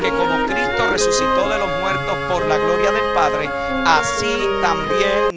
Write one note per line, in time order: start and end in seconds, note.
0.00 0.24 A#3
0.00 0.25 C#4
0.00 0.47 A#4
0.24 0.47 C4
0.24 0.48 D#4
0.47 0.91 C#4
0.47 0.70 F4
0.47 0.71 G#4
0.47 0.96 F5
0.70 0.93 F#4
0.70 0.96 A#4
0.91 1.15 G#3
0.91 3.90 G#4
0.91 1.41 D#5
0.99 1.42 C5
1.18 1.41 C4
1.41 1.90 C#4
1.41 2.37 C#5
1.41 2.36 F5
1.90 2.38 C#3
2.37 3.44 G#3
2.37 3.42 C5
2.37 3.43 D#5
3.42 3.67 C#4
3.42 4.84 C#5
3.42 4.38 F5
3.68 3.91 C4
3.90 4.14 A#3
3.90 4.85 A#4
4.14 4.38 G#3
4.38 4.85 G3
4.38 5.30 D#5
4.86 5.30 G#3
4.86 5.30 G#4
4.86 5.30 C5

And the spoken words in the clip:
que como Cristo resucitó de los muertos por la gloria del Padre, así también